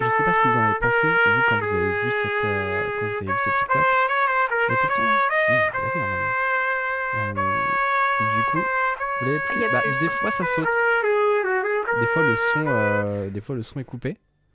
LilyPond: \new Staff \with { instrumentName = "trumpet" } { \time 4/4 \tempo 4 = 147 a'2 ais'2 | gis'1 | cis''4 c''4 cis''8 c''8 ais'8 c''8 | cis''4 dis''4 c''2~ |
c''2 cis''2~ | cis''4 c''4 cis''2~ | cis''4. b'8 ais'4 gis'4 | fis'8 gis'8 ais'2 b'4 | }